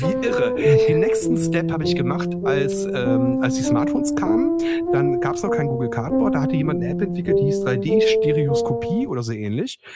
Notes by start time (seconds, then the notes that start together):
0.02 C4
0.29 B3
0.61 A3
1.21 E3
1.82 F3
2.42 G3
3.03 C4
3.63 D4
4.25 E4
4.86 F4
5.45 A#3
6.09 C4
6.64 F3
7.26 G3
7.88 A3
8.47 A#3